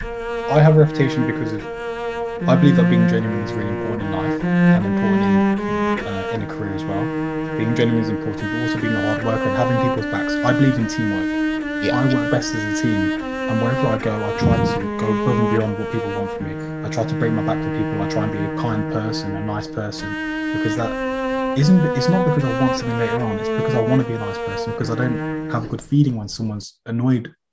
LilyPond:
\new Staff \with { instrumentName = "cello" } { \time 4/4 \tempo 4 = 75 ais4 dis4 ais4 f4 | ais,4 dis8 f8 g4 gis8 ais8 | dis2~ dis8 dis'8 d'8 c'8~ | c'8 d'4 dis'4 d'4 dis'8~ |
dis'8 c'4 ais4 gis4 ais8~ | ais8 dis2.~ dis8~ | dis4 dis'4 c'4 b4 | c'8 ais8 a4 ais4 dis4 | }